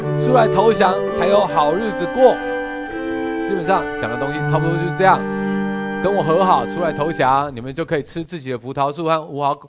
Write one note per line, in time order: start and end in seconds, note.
0.00 0.71 D3
0.00 0.72 F#4
0.00 0.73 A4
0.00 1.47 D5
0.71 1.07 G3
0.71 1.44 G4
0.71 1.10 B4
1.09 1.45 A3
1.09 1.46 C5
1.45 1.81 B3
1.45 2.90 D4
1.45 1.80 D5
1.45 3.63 G5
1.80 2.17 C4
1.80 2.16 C5
2.17 2.89 B3
2.17 2.89 B4
2.90 3.64 C4
2.90 3.62 E4
2.90 5.07 A4
3.63 7.26 D4
3.63 4.36 D4
3.63 5.08 F#5
4.36 5.07 D3
5.07 7.23 G3
5.07 7.24 A#4
5.07 7.25 G5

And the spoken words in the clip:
出来投降才有好日子过。基本上讲的东西差不多就是这样，跟我和好，出来投降，你们就可以吃自己的葡萄树和无花